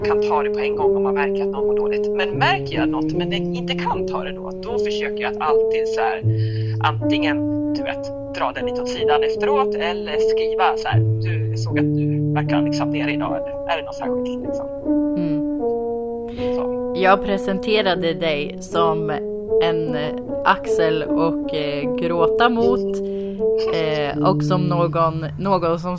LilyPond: \new Staff \with { instrumentName = "tuba" } { \time 4/4 \tempo 4 = 77 gis4 g4 gis4 cis8 dis8 | f4 fis4 gis4 a4 | a,4 d'4 cis'4 b8 a8 | gis4 a4 a,4 d4 |
d'4 cis'4 b8 cis'8 d'4 | ais4 b2 fis4 | gis4 a8 b8 cis'8 a8 d'8 cis'8 | b8 a8 g4 a4 d4 | }